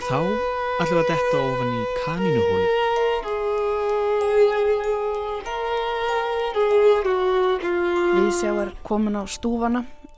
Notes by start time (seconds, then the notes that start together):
0.00 B4
2.16 A#4
3.23 G#4
5.44 A#4
6.53 G#4
7.05 F#4
7.62 F4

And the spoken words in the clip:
þá ætlum við að detta ofan í kanínuhólu. Við sjáum komin á stúfana.